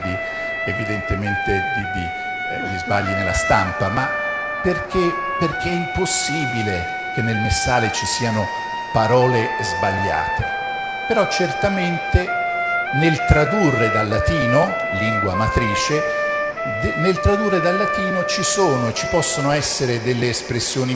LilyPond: \new Staff \with { instrumentName = "trumpet" } { \time 4/4 \tempo 4 = 98 e''2 g''4 fis''4~ | fis''4 e''4 d''2 | cis''4 fis''2. | g''4 ais''2 a''4~ |
a''4 g''2. | f''4 g''8 f''8 e''4 d''4 | e''4 c''4 d''4 e''4 | d''2. e''4 | }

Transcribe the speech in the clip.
di, evidentemente di, di eh, gli sbagli nella stampa, ma perché, perché è impossibile che nel messale ci siano parole sbagliate. Però certamente nel tradurre dal latino, lingua matrice, de, nel tradurre dal latino ci sono e ci possono essere delle espressioni